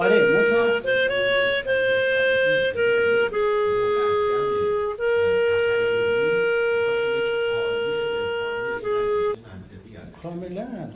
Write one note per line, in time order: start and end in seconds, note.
0.01 0.83 A#4
0.84 1.09 C5
1.09 1.64 C#5
1.65 2.74 C5
2.74 3.30 A#4
3.30 4.95 G#4
4.97 8.82 A#4
8.82 9.35 G#4